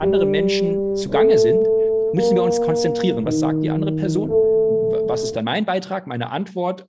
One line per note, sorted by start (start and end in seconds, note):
0.00 1.07 G3
1.10 2.16 A3
2.16 3.22 A#3
3.22 4.28 D#3
4.28 5.35 A3